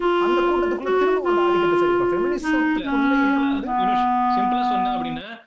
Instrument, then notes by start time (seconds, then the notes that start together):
clarinet
0.00 F4
0.82 F#4
1.21 F4
2.40 D#4
2.83 C#4
3.63 B3